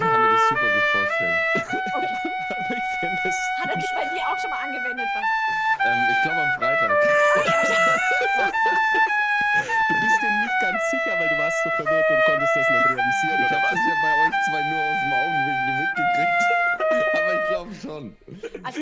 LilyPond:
\new Staff \with { instrumentName = "trumpet" } { \time 4/4 \tempo 4 = 109 a'4 d''4 e''4 fis''4~ | fis''1~ | fis''4 g''8 a''4 g''4 fis''8 | e''8 d''4 e''4 fis''8 g''8 a''8~ |
a''8 gis''4 a''4 gis''8 fis''8 e''8~ | e''4. dis''4 e''4 g''8~ | g''4 a''4 g''2~ | g''4 f''4. dis''4. | }